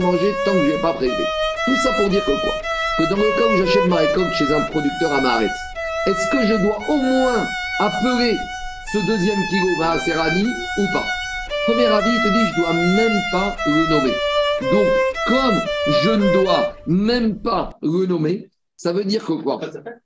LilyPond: \new Staff \with { instrumentName = "violin" } { \time 4/4 \tempo 4 = 115 cis''2 dis''4 e''4 | dis''4 e''4 cis''4 b'8 d''8 | e''4 fis''2 e''4~ | e''4 fis''2.~ |
fis''4 a''2 g''4 | fis''2 d''4 e''4 | f''2 e''4 d''4 | c''4 e''4 d''4 c''8 d''8 | }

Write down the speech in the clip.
manger tant que je ne l'ai pas prélevé. Tout ça pour dire que quoi? Que dans le cas où j'achète ma récolte chez un producteur à Maharetz, est-ce que je dois au moins appeler ce deuxième kilo Maaserani ou pas? Premier avis, il te dit, je ne dois même pas le nommer. Donc, comme je ne dois même pas le nommer, ça veut dire que quoi